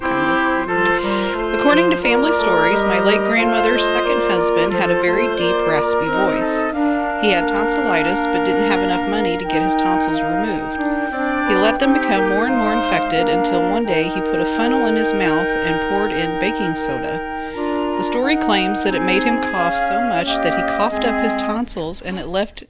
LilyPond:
<<
  \new Staff \with { instrumentName = "flute" } { \time 4/4 \tempo 4 = 89 c''2. d''4 | dis''4 f''8 dis''8 d''4 c''4 | d''4 dis''4 f''2~ | f''2 g''4 f''8 g''8~ |
g''2~ g''8 f''4.~ | f''8 g''2.~ g''8~ | g''2 ais''4 fis''4 | gis''4 f''4 dis''2 | }
  \new Staff \with { instrumentName = "oboe" } { \time 4/4 g'4 a'8 ais'8 c''4 ais'4~ | ais'4 c''4. ais'8 a'8 c''8~ | c''8 ais'4 a'8 ais'2~ | ais'1~ |
ais'8 d''4 g'4 c''4 ais'8~ | ais'1~ | ais'1 | gis'2 g'4 gis'4 | }
  \new Staff \with { instrumentName = "clarinet" } { \time 4/4 e'4 f'2. | g'4 f'2.~ | f'4 dis'4 d'2~ | d'2 dis'2~ |
dis'8 d'4 dis'2 d'8~ | d'8 dis'2.~ dis'8~ | dis'2 f'4 dis'4~ | dis'4 cis'4 ais4 c'4 | }
  \new Staff \with { instrumentName = "bassoon" } { \time 4/4 c'4 f8 g8 a8 f8 ais8 a8 | g4 a4 ais4 f8 a8 | ais4 c'4 d'4 ais4~ | ais2 dis'2 |
d'8 c'8 b8 c'8 ais8 gis4 ais8~ | ais8 dis2.~ dis8~ | dis2 d'4 dis'4 | c'4 cis'2 gis4 | }
>>